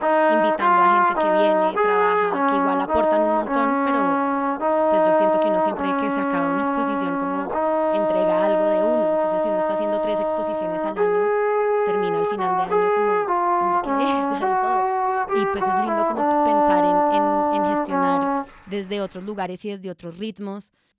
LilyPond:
\new Staff \with { instrumentName = "trombone" } { \time 4/4 \tempo 4 = 104 dis'4 f'4 dis'4 gis'4 | cis'4 dis'4 cis'2 | dis'2 cis'2~ | cis'4 dis'2.~ |
dis'2. gis'4~ | gis'4. fis'8 gis'4 f'4 | cis'4 fis'4. g'8 fis'8 e'8 | d'2. cis'4 | }